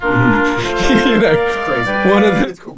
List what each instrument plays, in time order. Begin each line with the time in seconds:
0.00 bassoon A#3, clarinet D4, oboe F4, flute A#4
0.57 bassoon A3, clarinet F4, flute F5
0.64 oboe C5
1.23 bassoon A#3, clarinet A#4, oboe D5
1.53 bassoon G#3
1.84 bassoon G3, clarinet B4, flute G5
2.14 flute F5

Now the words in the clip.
Mm-hmm. you know, it's crazy. One of them,